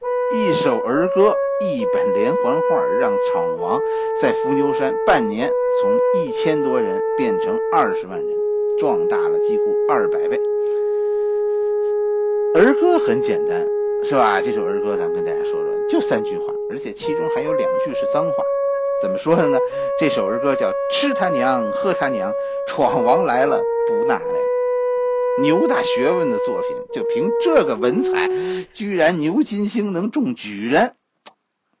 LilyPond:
\new Staff \with { instrumentName = "horn" } { \time 4/4 \tempo 4 = 67 b'4 cis''4 b'2 | a'2 b'4 a'4~ | a'4 gis'2.~ | gis'1~ |
gis'2. ais'8 c''8 | cis''4. b'8 cis''2~ | cis''4. b'8 ais'4 b'4~ | b'2 ais'4 fis'4 | }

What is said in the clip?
一首儿歌，一本连环画，让闯王在伏牛山半年从一千多人变成二十万人，壮大了几乎二百倍。儿歌很简单，是吧？这首儿歌咱们跟大家说说，就三句话，而且其中还有两句是脏话。怎么说的呢？这首儿歌叫“吃他娘，喝他娘，闯王来了不纳粮”。牛大学问的作品，就凭这个文采，居然牛金星能中举人。